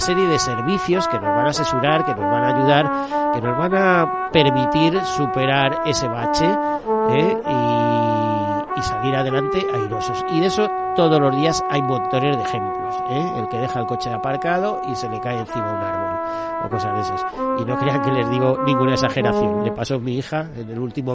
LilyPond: \new Staff \with { instrumentName = "trombone" } { \time 4/4 \tempo 4 = 97 fis'4. e'8 d'8 e'8 fis'8 d'8~ | d'8 cis'8 d'8 e'8 fis'4 d'4 | fis'4 e'4 d'4 a4 | d'2 fis'4 g'4 |
fis'1~ | fis'1~ | fis'4 e'2 fis'4 | c'8 cis'4. c'4 gis4 | }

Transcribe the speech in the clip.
serie de servicios que nos van a asesorar, que nos van a ayudar, que nos van a permitir superar ese bache ¿eh? y, salir adelante airosos. Y de eso todos los días hay montones de ejemplos. ¿eh? El que deja el coche aparcado y se le cae encima un árbol o cosas de esas. Y no crean que les digo ninguna exageración. Le pasó a mi hija en el último